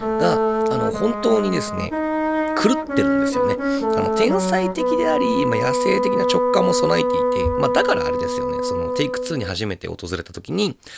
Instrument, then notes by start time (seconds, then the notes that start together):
bassoon
0.00 A3
0.92 G#3
1.90 D#4
2.87 C#4
3.32 B3
3.57 C#4
3.80 A3
4.27 F#3
4.74 B3